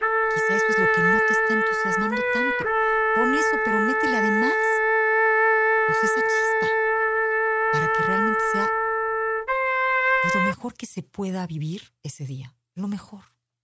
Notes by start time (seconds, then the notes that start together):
0.01 A4
2.11 B4
2.64 A4
9.47 C5